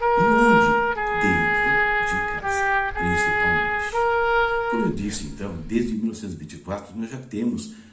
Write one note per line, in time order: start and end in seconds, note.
0.00 0.95 A#4
0.95 2.42 G#4
2.42 2.91 G4
2.94 3.93 G#4
3.93 4.91 A#4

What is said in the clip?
E onde? Dentro de casa, principalmente. Como eu disse, então, desde 1924 nós já temos